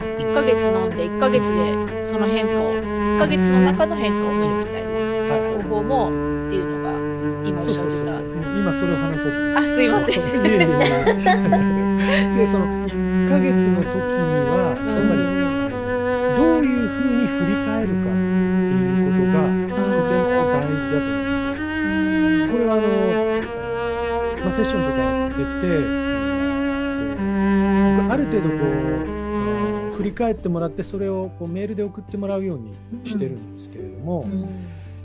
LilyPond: \new Staff \with { instrumentName = "cello" } { \time 4/4 \tempo 4 = 64 a4 gis4 a4 gis8 fis8 | gis4 a4 d2~ | d4 cis'8. d'4 b4 g16~ | g4.~ g16 fis4 b4 cis'16~ |
cis'8. b4 cis'4~ cis'16 fis4~ | fis4 b4 cis'4 dis'4 | a4 ais4 c'4 cis'4~ | cis'4 g4 dis4 gis4 | }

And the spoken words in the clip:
1ヶ月飲んで1ヶ月でその変化を1ヶ月の中の変化を見るみたい な方法もっていうのが今おっしゃってた。今それを話そうと思って。あすいません。いえいえいえ。でその1 ヶ月の時にはやっぱり、うん、あのどういうふうに振り返るかっていうことがとても大事だと思います。うん、これはあの、まあ、セッションとかやってて、えー、っと僕ある程度こうあ振り返ってもらってそれをこうメールで送ってもらうようにしてるんですけれども、うん、